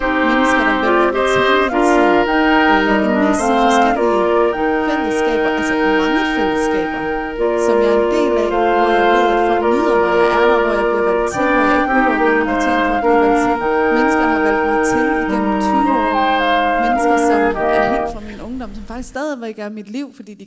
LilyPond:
<<
  \new Staff \with { instrumentName = "flute" } { \time 4/4 \tempo 4 = 106 c''4. d''8 dis''4 f''4 | g''4 dis''4 f''4 d''4 | g''1~ | g''4 d''2 f''4~ |
f''4 d''2. | g''2 f''2 | g''2. ais''4~ | ais''8 g''8 f''2 dis''4 | }
  \new Staff \with { instrumentName = "oboe" } { \time 4/4 g'2 c''4 ais'4~ | ais'2 c''4 ais'4~ | ais'1~ | ais'2. c''4~ |
c''4 ais'2. | d''4 g'4 c''4 ais'4~ | ais'1 | c''2 ais'8 gis'8 g'4 | }
  \new Staff \with { instrumentName = "clarinet" } { \time 4/4 dis'4. f'8 g'4 f'4 | dis'4. d'8 c'4 f'4 | dis'1~ | dis'4 f'2.~ |
f'1 | d'4 dis'2 d'4 | dis'1~ | dis'2 d'4 ais4 | }
  \new Staff \with { instrumentName = "bassoon" } { \time 4/4 c'2. d'4 | dis'4 g4 a4 ais4 | dis1~ | dis4 ais2 a4~ |
a4 ais2. | b4 c'8 ais8 gis4 ais4 | dis2. g4 | gis2 ais4 dis4 | }
>>